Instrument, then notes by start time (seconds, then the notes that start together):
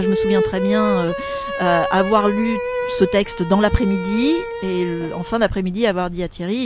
violin
0.00 A4
0.54 B4
1.07 C#5
2.14 B4
3.23 A#4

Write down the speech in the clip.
je me souviens très bien euh, euh, avoir lu ce texte dans l'après-midi et en fin d'après-midi avoir dit à Thierry